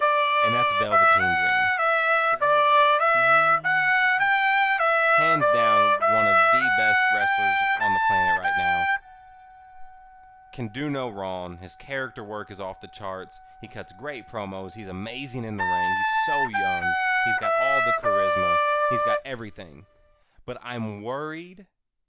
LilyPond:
\new Staff \with { instrumentName = "trumpet" } { \time 4/4 \tempo 4 = 100 d''4. e''8 fis''4 e''4 | d''4 e''4 fis''4 g''4 | e''4 d''4 e''4 fis''4 | g''4 a''4 g''4 fis''4~ |
fis''1~ | fis''1~ | fis''2 a''4. g''8 | fis''4 e''4 d''2 | }